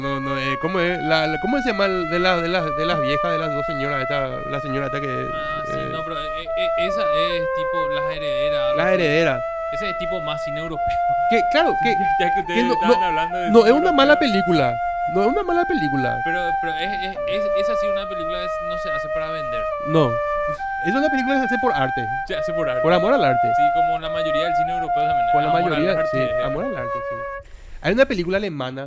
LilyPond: \new Staff \with { instrumentName = "flute" } { \time 4/4 \tempo 4 = 70 cis''4 fis''4 e''4 d''4 | e''4 dis''2~ dis''8 e''8 | d''8 c''4 d''4 e''4.~ | e''8 f''4 g''4 a''4 f''8~ |
f''2 g''2 | d''4 dis''2 d''4 | g''2 dis''4 f''4 | dis''8 f''16 fis''16 f''4 dis''4 cis''4 | }